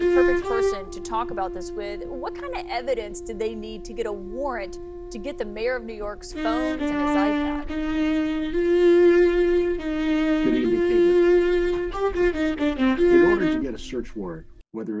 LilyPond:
\new Staff \with { instrumentName = "viola" } { \time 4/4 \tempo 4 = 141 f'4 g'4 f'2~ | f'1~ | f'1~ | f'2. dis'4 |
d'2 dis'2 | f'2. dis'4~ | dis'4 f'2. | g'8 f'8 dis'8 d'8 c'8 f'4 dis'8 | }